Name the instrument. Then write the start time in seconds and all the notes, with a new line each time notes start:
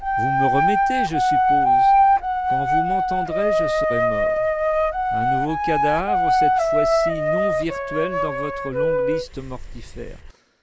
flute
0.00 G5
1.11 F#5
1.64 G5
2.20 F#5
3.27 D#5
4.91 F#5
5.46 G#5
6.05 F#5
6.59 E5
7.09 D#5
7.68 C#5
8.72 B4